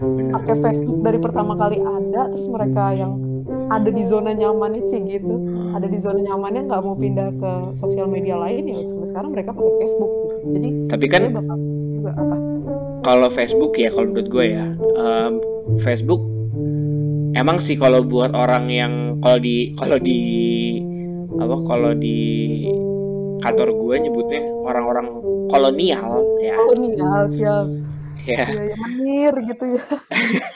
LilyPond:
\new Staff \with { instrumentName = "tuba" } { \time 4/4 \tempo 4 = 69 c8 d8 e8 f8 g4 c4 | c'8 ais8 a8 g8 f4 g4 | c4 g2 a4 | d2 d'8 cis'8 b8 a8 |
g8 e8 a4 a,4 d4~ | d2. f4~ | f8 e8 d4 g4 a8 ais8~ | ais4 g4 a4 d4 | }